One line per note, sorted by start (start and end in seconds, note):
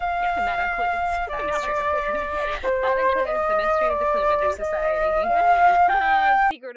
0.00 1.28 F5
1.28 2.58 D5
2.62 3.25 C5
3.25 3.89 D#5
3.89 4.54 D5
4.58 5.23 D#5
5.23 5.88 F5
5.88 6.51 G5